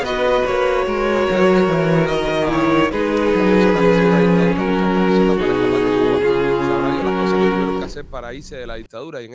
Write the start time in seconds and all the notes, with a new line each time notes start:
0.00 B3 F#4 B4 D#5
0.45 A#3 C#5
0.86 G#3 A#4
1.30 F#3
1.68 E3
2.07 D#3 D#5
2.47 E4 C#5
2.91 G#3 D#4 G#4 B4
3.34 F#3
3.73 F3 C#4
4.56 F#3 F#4 A#4
5.37 B2 D#4 G#4
6.20 C#3 C#4 F4
7.00 F#3 F#4 A#4